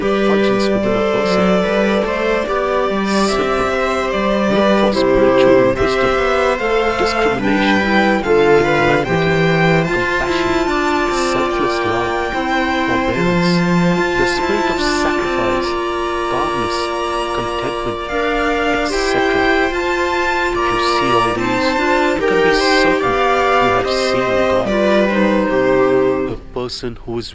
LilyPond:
<<
  \new Staff \with { instrumentName = "violin" } { \time 4/4 \tempo 4 = 73 d''1 | e''4 d''4 c''4 e''4 | f''4 g''4 f''4 g''4 | a''2 g''2 |
a''2. ais''4~ | ais''2 f''4 g''4 | a''4 ais''4 a''4 g''4 | f''4 dis''4 d''8 c''4. | }
  \new Staff \with { instrumentName = "viola" } { \time 4/4 b'4 c''4 b'8 c''8 d''4~ | d''8 c''4 b'8 g'4 c''4~ | c''4 b'4 a'8 b'8 c''4~ | c''4 d''2 c''4~ |
c''2 d''2~ | d''2. c''4~ | c''4 d''4 c''4 ais'8 c''8 | d''4 c''4 b'4 g'4 | }
  \new Staff \with { instrumentName = "clarinet" } { \time 4/4 g'4 a'2 g'4~ | g'2 e'4 g'4 | a'4 d'8 e'8 f'4 g'4 | f'2. e'4 |
f'1~ | f'2 ais'4 g'4 | f'2 dis'8 f'8 g'4~ | g'2 f'8 dis'4. | }
  \new Staff \with { instrumentName = "cello" } { \time 4/4 g4. fis8 g8 a8 b8 g8 | c'4 g4 c4 c'8 b8 | a4 g4 d4 e4 | f'8 e'8 d'8 c'8 ais4 c'4 |
f4 f'8 e'8 d'8 c'8 ais4~ | ais2 d'4 e'4 | f'4 ais4 c'8 d'8 dis'4 | b4 c'4 g4 c4 | }
>>